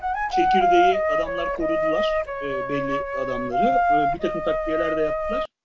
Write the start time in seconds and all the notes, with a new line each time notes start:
0.00 F#5
0.14 G#5
0.31 F#5
0.61 F5
0.92 D#5
1.25 C#5
1.59 D#5
2.26 C#5
3.51 F5
4.19 D#5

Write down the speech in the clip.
Çekirdeği adamlar korudular e, belli adamları. E, bir takım takviyeler de yaptılar.